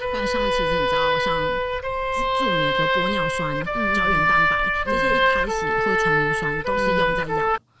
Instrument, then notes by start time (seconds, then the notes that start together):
oboe
0.00 B4
1.82 C5
3.65 D5
4.85 C5
5.47 A4
6.64 B4
7.28 A4